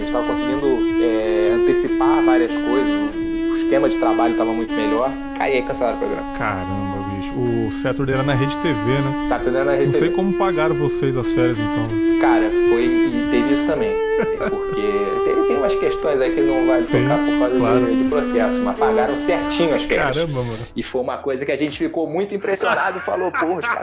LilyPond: \new Staff \with { instrumentName = "viola" } { \time 4/4 \tempo 4 = 96 d'4 e'4 f'4 e'4 | d'4 e'2~ e'8 d'8 | cis'1~ | cis'4 d'2 f'4~ |
f'2 e'8 d'8 e'4 | f'8 e'8 d'4 a'4 g'4~ | g'2 e'4 d'4 | c'4 b4 a8 d'4. | }